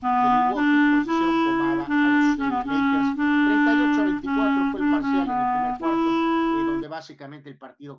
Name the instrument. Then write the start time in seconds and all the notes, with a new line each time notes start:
clarinet
0.02 B3
0.55 D4
1.05 E4
1.87 D4
2.37 C#4
2.50 B3
2.65 C#4
3.15 D4
4.22 C#4
4.75 D4
5.00 C#4
5.25 B3
5.79 E4